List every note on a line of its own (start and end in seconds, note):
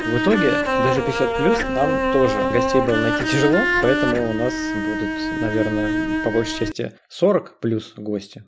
0.00 0.32 D#4
0.33 0.65 D4
0.65 0.96 C4
0.96 1.60 A#3
1.62 2.89 C4
2.90 3.22 D4
3.22 3.53 D#4
3.53 3.83 F4
3.83 4.15 D4
4.18 6.72 D#4